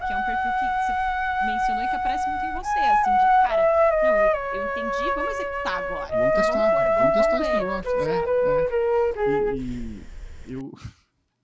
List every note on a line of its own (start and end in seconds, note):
0.00 2.61 F#5
2.62 3.04 G#5
3.04 3.47 F#5
3.49 3.90 E5
3.90 4.33 D#5
4.33 6.07 C#5
6.08 6.52 D#5
6.52 7.38 E5
7.38 7.59 D#5
7.59 7.81 C#5
7.84 8.05 B4
8.05 8.26 A#4
8.26 8.69 B4
8.70 9.13 A#4
9.15 9.58 G#4